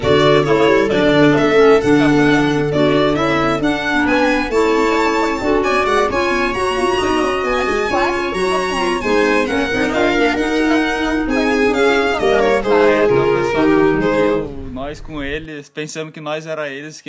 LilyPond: <<
  \new Staff \with { instrumentName = "violin" } { \time 4/4 \tempo 4 = 133 d''4 cis''4 d''4 e''4 | fis''2 d''4 e''4 | fis''4 gis''4 a''2~ | a''8 gis''8 fis''8 gis''4 ais''4.~ |
ais''8 gis''2 ais''4. | gis''4 fis''4 f''4 fis''4~ | fis''4 gis''4 f''4 dis''8 cis''8 | c''4 ais'2 c''4 | }
  \new Staff \with { instrumentName = "viola" } { \time 4/4 a'1~ | a'1~ | a'4 b'4 cis''2 | a'8 d''4 cis''2 dis''8~ |
dis''4. cis''2~ cis''8 | c''4 ais'2.~ | ais'4 gis'2 ais'4 | gis'2 g'4 gis'4 | }
  \new Staff \with { instrumentName = "clarinet" } { \time 4/4 fis'4 e'4 d'4. cis'8 | d'2 fis'4 e'4 | d'2 e'2 | fis'4. f'4 fis'4.~ |
fis'4. f'4 fis'4 f'8 | dis'4 cis'8 dis'8 f'8 d'8 dis'4~ | dis'2 cis'4 ais4 | dis'4 f'4 dis'2 | }
  \new Staff \with { instrumentName = "tuba" } { \time 4/4 d4 a8 g8 fis8 d8 a4 | d2 d'4 cis'4 | d'4 b4 a2 | d'8 cis'8 gis8 cis'4 fis'8 f'8 dis'8 |
cis'8 b8 gis8 cis'4 fis4. | gis4 ais8 c'8 d'8 ais8 dis'4~ | dis'4 c'4 cis'4 g4 | gis4 cis4 dis4 gis4 | }
>>